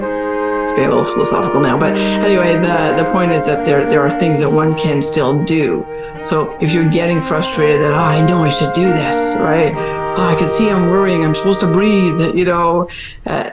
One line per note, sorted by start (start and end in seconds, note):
0.00 1.76 G#3
0.00 0.88 D#4
0.00 0.90 G#4
0.00 0.88 C5
0.88 1.77 F4
0.88 2.66 A#4
0.88 1.76 D5
1.76 2.64 G3
1.76 3.54 D#4
1.76 2.65 D#5
2.67 3.55 G#3
2.67 3.55 C5
2.67 4.42 F5
3.55 4.41 A#3
3.55 4.42 D4
3.55 7.08 A#4
4.41 6.15 D#3
4.41 8.80 D#4
4.41 7.95 G5
6.15 6.59 D#4
6.65 7.09 D4
7.08 7.52 C4
7.08 8.84 C5
7.52 7.96 A#3
7.95 8.84 G#3
7.95 9.72 F5
8.80 9.71 A#3
8.80 9.69 D4
8.80 12.37 A#4
9.71 12.36 D#3
9.71 12.38 G4
9.71 12.37 D#5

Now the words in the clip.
it's getting a little philosophical now, but anyway, the the point is that there there are things that one can still do. So if you're getting frustrated that oh, I know I should do this, right? Oh, I can see I'm worrying. I'm supposed to breathe, you know, uh,